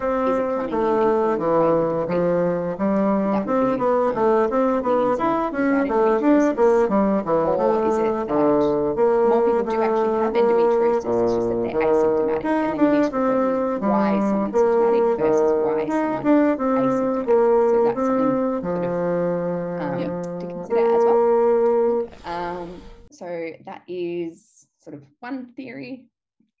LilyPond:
\new Staff \with { instrumentName = "bassoon" } { \time 4/4 \tempo 4 = 87 c'4 a4 e4 f4 | g4 c'8 b8 a8 c'8 b8 e'8 | cis'8 a8 d'8 ais8 g8 e8 a4 | d4 ais4 a4 ais4 |
ais,4 dis4 dis'8 d'8 c'4 | g4 ais4 dis4 dis'8 d'8 | c'4 ais4 c'4 f4~ | f2 ais2 | }